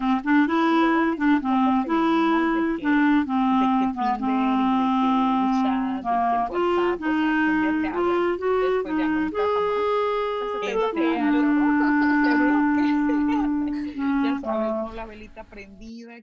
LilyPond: \new Staff \with { instrumentName = "clarinet" } { \time 4/4 \tempo 4 = 129 c'8 d'8 e'4. d'8 c'4 | e'2 d'4 c'4~ | c'8 b8 c'2.~ | c'4 ais4 f'4 dis'4~ |
dis'4 f'4 fis'4 dis'4 | gis'2. a'8 e'8 | d'1~ | d'2 cis'4 a4 | }